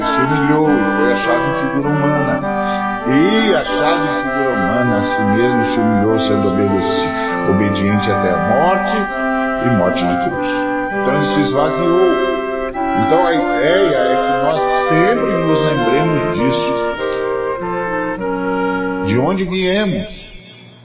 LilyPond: <<
  \new Staff \with { instrumentName = "flute" } { \time 4/4 \tempo 4 = 99 a'4 b'4 cis''4 d''4~ | d''2. e''4 | g''4. f''8 e''2 | d''2. e''4~ |
e''8 f''8 g''2 e''4~ | e''4 g''4 f''8 e''8 f''4 | g''8 f''8 dis''4 f''8 dis''8 d''4 | c''2 ais'2 | }
  \new Staff \with { instrumentName = "oboe" } { \time 4/4 e'8 fis'8 g'2 a'4 | g'4. fis'8 g'2~ | g'2. a'4~ | a'4 g'2.~ |
g'2 b'4 c''4~ | c''4 e''4 f''4 c''4 | d''4 c''2 ais'4~ | ais'4 a'4 ais'2 | }
  \new Staff \with { instrumentName = "clarinet" } { \time 4/4 cis'4 d'4 e'4 d'8 c'8 | b4 c'4 d'4 c'4 | d'8 c'8 d'4 c'2~ | c'4 b2 c'4~ |
c'4 d'4 g'2~ | g'4 e'4 f'8 g'8 gis'4 | g'2 f'2 | g'4 f'8 dis'8 cis'2 | }
  \new Staff \with { instrumentName = "bassoon" } { \time 4/4 a4 g4 e4 fis4 | g4 a4 b4 c'4 | b2 c'4 a4 | f4 g2 c'4~ |
c'4 b4 g4 c'4~ | c'4 cis'4 d'4 c'4 | b4 c'8 ais8 a4 ais4 | dis4 f4 fis2 | }
>>